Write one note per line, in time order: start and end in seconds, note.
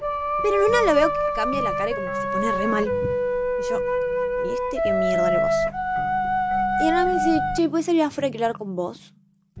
0.00 1.89 D5
1.89 2.84 C#5
2.84 4.74 B4
4.74 5.70 E5
5.71 7.58 F#5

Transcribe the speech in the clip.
Pero en una la veo que cambia la cara y como que se pone re mal. Y yo, ¿y este qué mierda le pasó? Y él me dice, che, ¿puedes salir afuera a hablar con vos?